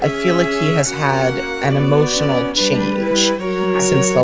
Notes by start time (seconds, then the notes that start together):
0.00 C#4 G#4 E5
0.84 A#3 F#4 F#5
1.69 B3 D5
2.13 C#4
2.55 G3 D4 B4
2.98 E4
3.37 F#3 F#4 A#4 C#5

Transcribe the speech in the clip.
I feel like he has had an emotional change Okay. since the